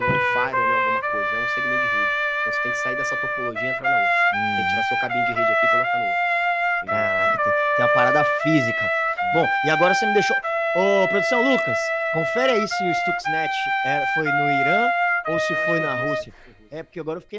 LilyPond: \new Staff \with { instrumentName = "trumpet" } { \time 4/4 \tempo 4 = 118 b'4 c''4 d''2~ | d''2. e''8 f''8~ | f''8 g''4. f''8 e''4 f''8~ | f''4. e''4 d''4.~ |
d''8 e''4. f''8 g''4.~ | g''8 e''2.~ e''8~ | e''4 f''4 g''2 | f''2 dis''2 | }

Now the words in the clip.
não é um firewall, não é alguma coisa, é um segmento de rede. Então você tem que sair dessa topologia e entrar na outra. Você tem que uhum. tirar seu cabinho de rede aqui e colocar no outro. Entendeu? Caraca, Então, tem, tem uma parada física. É. Bom, e agora você me deixou. Ô, produção Lucas, confere aí se o Stuxnet era, foi no Irã ou se não, foi que na Rússia. Foi Rússia. É, porque agora eu fiquei